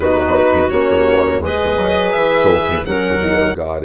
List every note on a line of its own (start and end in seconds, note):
0.00 0.69 B3
0.00 0.70 D#4
0.00 1.43 F#4
0.00 0.69 B4
0.69 1.41 A#3
0.69 1.41 C#4
0.69 1.41 C#5
1.41 1.77 G#3
1.41 2.84 G#4
1.41 2.87 B4
1.41 2.12 D#5
1.77 2.13 F#3
2.12 2.86 E3
2.12 2.83 E5
2.85 3.54 F#3
2.85 3.19 C#4
2.85 3.54 A#4
2.85 3.54 F#5
3.19 3.54 D#4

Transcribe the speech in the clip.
As the heart panteth for the water brooks, so my soul panteth for thee, O God.